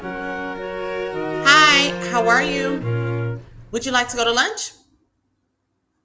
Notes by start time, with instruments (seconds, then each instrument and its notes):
0.00 tuba F#3, cello C#4, violin A#4, clarinet F#5
0.56 cello F#4, clarinet C#5
1.11 tuba D#3, clarinet D#5
1.68 tuba F3, cello F4, clarinet C5
2.24 violin A4
2.54 cello D#4
2.81 tuba A#2, cello C#4, violin F4, clarinet A#4